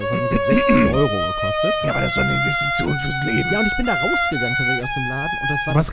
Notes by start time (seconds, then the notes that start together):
0.00 C#5
0.93 D#5
1.89 F5
2.86 F#5
3.84 F5
4.32 F#5
4.82 G#5